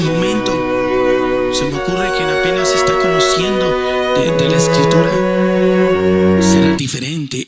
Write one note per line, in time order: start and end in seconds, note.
0.00 1.71 B2
0.00 1.70 D#4
0.00 1.69 F#4
0.00 1.71 B4
1.70 3.40 A#3
1.70 4.24 F#4
1.70 3.39 C#5
1.70 2.57 F#5
2.57 3.40 E5
3.39 4.24 B3
3.39 5.93 B4
3.39 4.25 D#5
4.24 5.08 E3
4.24 5.10 G#4
4.24 6.78 C#5
5.08 5.92 F#3
5.08 6.36 F#4
5.93 6.77 F#2
5.93 6.78 A#4
6.36 6.78 E4